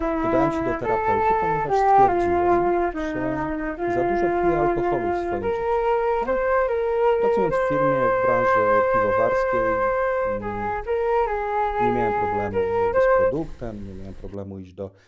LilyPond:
\new Staff \with { instrumentName = "flute" } { \time 4/4 \tempo 4 = 144 e'2 a'2 | g'4 f'2 dis'4~ | dis'4 f'2.~ | f'4 ais'2 c''4 |
ais'2 c''2~ | c''1~ | c''4 gis'4 ais'4 gis'4~ | gis'2 ais'4 c''4 | }